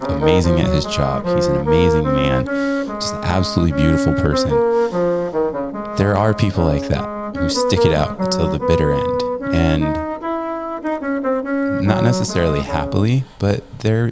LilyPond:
\new Staff \with { instrumentName = "bassoon" } { \time 4/4 \tempo 4 = 147 cis8 dis8 f8 fis8 gis4 f4 | ais4 c'4 cis'4 gis4~ | gis4 cis'4. c'8 ais4 | f4 dis8 cis8 gis2 |
cis4 gis4 cis'8 b8 ais8 gis8 | fis4 b2 cis'4 | dis'4 e'4. dis'8 cis'8 c'8 | cis'4 fis4 gis4 cis4 | }